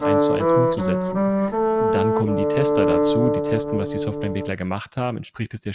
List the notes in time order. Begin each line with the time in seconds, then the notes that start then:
0.00 D3
0.38 E3
0.76 F#3
1.13 G3
1.50 A3
2.24 D3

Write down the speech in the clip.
eins zu eins umzusetzen. Dann kommen die Tester dazu, die testen, was die Softwareentwickler gemacht haben, entspricht es der